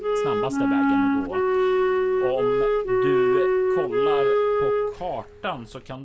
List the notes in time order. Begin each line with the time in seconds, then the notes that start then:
0.00 G#4
0.48 C#4
1.29 F#4
2.33 G#4
2.84 F#4
3.88 G#4